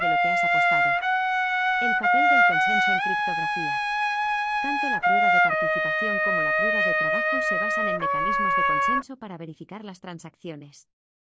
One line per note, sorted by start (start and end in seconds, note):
0.00 1.00 F5
1.01 2.01 F#5
2.02 2.51 F5
2.51 2.99 F#5
2.99 4.99 G#5
5.02 5.49 F5
5.49 7.99 D#5
8.00 9.00 C#5